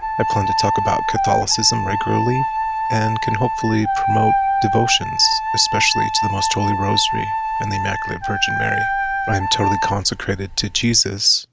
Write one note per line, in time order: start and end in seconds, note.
0.00 1.15 A5
1.15 1.44 G5
1.48 3.82 A5
3.82 4.98 G5
4.98 8.21 A5
8.21 9.39 G5
9.39 9.97 A5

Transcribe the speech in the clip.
I plan to talk about Catholicism regularly and can hopefully promote devotions, especially to the Most Holy Rosary and the Immaculate Virgin Mary. I am totally consecrated to Jesus